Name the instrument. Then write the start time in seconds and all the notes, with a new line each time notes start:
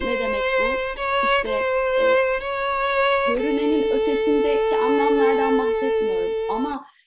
violin
0.00 C5
0.96 C#5
1.46 C5
2.40 C#5
3.38 A4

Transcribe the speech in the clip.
Ne demek bu? İşte e, görünenin ötesindeki anlamlardan bahsetmiyorum ama